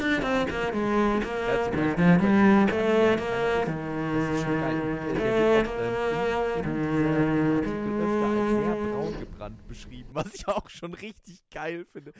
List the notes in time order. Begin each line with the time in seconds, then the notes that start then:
0.00 D4
0.22 C4
0.50 A#3
0.72 G#3
1.23 A#3
1.74 D#3
1.97 F3
2.19 G3
2.70 A3
3.18 A#3
3.67 D#3
5.18 A3
5.65 A#3
6.64 D#3
7.64 G#3